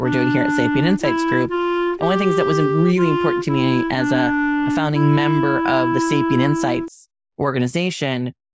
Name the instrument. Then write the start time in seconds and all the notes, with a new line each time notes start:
clarinet
0.02 D4
1.00 E4
1.48 F4
1.98 G4
2.94 F4
3.45 E4
3.94 D4
4.91 E4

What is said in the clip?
we're doing here at Sapient Insights Group. And one of the things that was really important to me as a, a founding member of the Sapient Insights organization